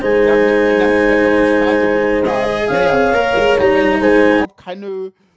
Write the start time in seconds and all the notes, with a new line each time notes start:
0.00 G#3 D#4 C5 G#5
2.23 G#4 D#5
2.66 C#4 C#5 F5
2.91 C4
3.12 A#3 A#4
3.35 G#3
3.57 G3 D#4 A#5
4.00 G#3 C5 G#5